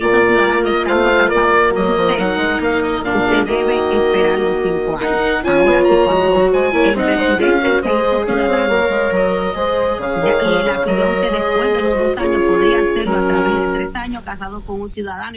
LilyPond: <<
  \new Staff \with { instrumentName = "oboe" } { \time 4/4 \tempo 4 = 138 d''4. dis''8 f''4 d''4 | dis''4 fis''4 f''8 dis''8 f''4 | dis''2.~ dis''8 fis''8~ | fis''8 gis''4 ais''4. gis''4 |
fis''4 f''4 dis''4 f''4~ | f''4 dis''2 f''4~ | f''4 dis''2. | cis''2 ais'2 | }
  \new Staff \with { instrumentName = "horn" } { \time 4/4 ais'2 c''4 ais'4~ | ais'2.~ ais'8 gis'8 | fis'2.~ fis'8 ais'8~ | ais'8 cis''2~ cis''8 c''8 cis''8 |
dis''8 c''8 gis'8 ais'8 c''4 cis''4~ | cis''2 c''4 cis''4~ | cis''2. c''4 | gis'2 fis'2 | }
  \new Staff \with { instrumentName = "viola" } { \time 4/4 f'1 | ais4 dis'2 d'4 | ais2.~ ais8 dis'8~ | dis'8 f'4. fis'4. e'8 |
dis'4 f'8 fis'8 gis'2 | ais'2 gis'2~ | gis'4 ais'4 gis'4. fis'8 | f'2 cis'2 | }
  \new Staff \with { instrumentName = "bassoon" } { \time 4/4 ais,4 ais4 a4 ais4 | fis8 f8 fis8 gis8 ais4 ais,4 | dis2.~ dis8 dis'8~ | dis'8 cis'8 b8 ais8 gis8 fis8 gis8 ais8 |
c'8 gis8 cis'4 gis4 cis'8 c'8 | ais8 gis8 fis4 gis4 cis8 dis8 | f8 cis8 fis4 gis2 | cis2 fis2 | }
>>